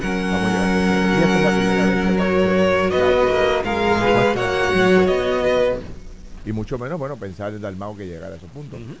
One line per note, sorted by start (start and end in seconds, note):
0.00 2.92 F#3
0.00 2.18 C#4
0.00 2.90 A#4
0.00 2.17 F#5
2.18 3.63 F#4
2.18 2.90 C#5
2.90 3.27 B3
2.90 3.63 B4
2.90 3.62 D#5
3.27 3.63 A#3
3.64 4.36 G#3
3.64 4.33 G#4
3.64 4.00 A#4
3.64 4.36 F5
4.00 4.36 B4
4.33 4.72 A#3
4.33 5.78 F#4
4.33 5.42 C#5
4.33 5.06 F#5
4.73 5.07 F#3
5.06 5.80 B3
5.06 5.78 D#5
5.42 5.78 B4